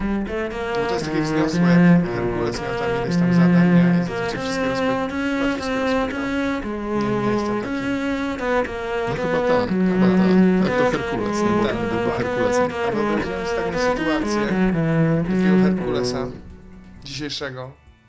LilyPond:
\new Staff \with { instrumentName = "cello" } { \time 4/4 \tempo 4 = 118 g8 a8 ais4 dis4 f4 | ais,4 ais4 f2 | ais8 c'4. cis'4 c'4 | cis'4 gis2 cis'4~ |
cis'8 b8 ais4 b4 fis4~ | fis4 b8 ais8 gis4 ais4 | b4 ais8 gis8 ais4 b8 dis'8 | gis8 fis8 e4 fis4 b,4 | }